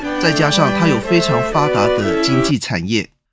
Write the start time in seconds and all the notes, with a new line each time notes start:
0.00 B3 D4 D5 G5
0.27 A3
0.52 G3 B4
1.01 A3 A4 C5 E5
1.52 B3 F#4 B4 D5
2.02 C#4 E4 A4 E5
2.29 G4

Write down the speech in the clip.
再加上它有非常发达的经济产业。